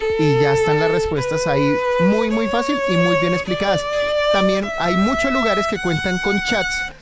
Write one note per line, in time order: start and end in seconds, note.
0.00 1.14 A4
1.16 2.30 B4
2.30 3.45 C#5
3.46 4.62 D5
4.62 5.74 E5
5.74 6.90 F#5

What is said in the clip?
y ya están las respuestas ahí muy muy fácil y muy bien explicadas. También hay muchos lugares que cuentan con chats,